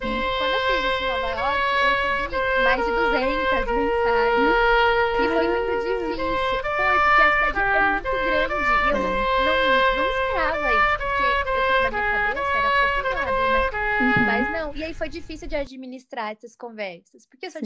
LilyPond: \new Staff \with { instrumentName = "oboe" } { \time 4/4 \tempo 4 = 131 c''2. cis''4~ | cis''4 c''4 ais'4 c''4 | ais'1~ | ais'4. c''4 d''4.~ |
d''8 g'4 c''4 d''4 c''8~ | c''2. d''4 | cis''4 c''4 gis'4 cis''4~ | cis''8 c''16 cis''16 c''4 gis'2 | }